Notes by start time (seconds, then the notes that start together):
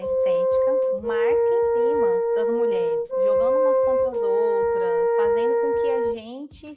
0.00 C5
1.03 A#4
3.09 C5
4.12 A#4